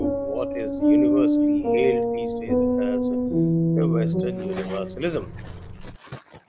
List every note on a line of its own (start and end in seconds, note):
0.00 0.80 C#4
0.80 1.63 D4
1.64 2.47 A#3
2.48 3.30 B3
3.30 4.12 E3
4.12 4.95 F#3